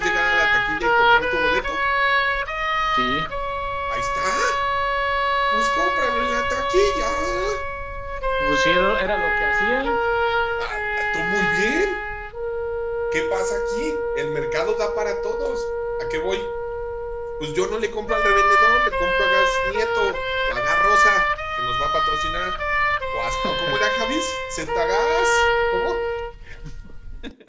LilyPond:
\new Staff \with { instrumentName = "oboe" } { \time 4/4 \tempo 4 = 73 gis'4 ais'8 b'8 cis''4 dis''4 | cis''1~ | cis''2 c''4 gis'4 | ais'4 gis'2 ais'4~ |
ais'1~ | ais'2 d''4 c''4 | ais'8 c''8 d''4 dis''4. d''8 | c''2 ais'2 | }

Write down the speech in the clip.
llegar a la taquilla y comprar tu boleto. Sí. Ahí está. Pues cómpralo en la taquilla. Pues sí, era lo que hacía. Ah, tú muy bien. ¿Qué pasa aquí? El mercado da para todos. ¿A qué voy? Pues yo no le compro al revendedor, le compro a Gas Nieto o a Gas Rosa, que nos va a patrocinar. O hasta, ¿cómo era Javis? Zetagas. ¿Cómo?